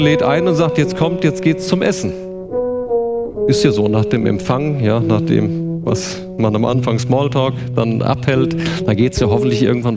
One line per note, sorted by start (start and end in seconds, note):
0.00 0.81 B3
0.81 2.48 F#3
2.50 2.87 B3
2.87 3.29 A#3
3.34 4.18 G#3
4.21 4.98 F#3
4.98 5.81 E3
5.85 6.66 F#3
6.66 8.33 B2
8.33 8.75 E3
8.75 9.16 F#3
9.16 9.78 G#3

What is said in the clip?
lädt ein und sagt, jetzt kommt, jetzt geht's zum Essen. Ist ja so, nach dem Empfang, ja, nach dem, was man am Anfang Smalltalk dann abhält, dann geht's ja hoffentlich irgendwann